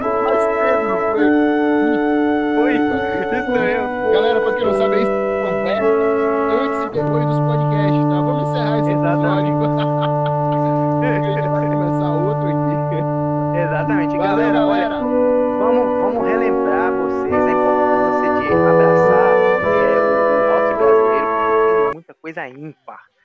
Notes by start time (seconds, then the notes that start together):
0.00 C#4 E4 A4 E5
1.15 D4 F#5
2.91 C#4
3.46 B3 B4
4.03 A3
4.62 G3 E5
5.76 A3 C#4 A4
6.92 D3 D4 F#5
13.83 D4
14.99 B3 B4
16.13 A#3 C#4 F#4
17.29 B3 D4 D5
18.46 E3 B3 G#4
19.01 F#3 A4
19.62 G#3 E4 B4
20.76 A3 A4 C#5